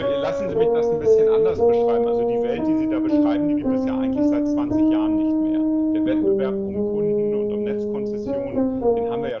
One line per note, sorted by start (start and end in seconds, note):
0.00 0.52 C#4
0.55 1.02 A#3
1.02 1.54 A3
1.57 2.57 A#3
2.57 3.09 D#4
3.09 3.61 D4
3.63 4.15 C4
4.15 4.67 D4
4.70 6.22 D#4
6.22 6.73 G3
6.73 8.26 G#3
8.26 8.52 C#4
8.55 8.80 C4
8.80 9.31 A#3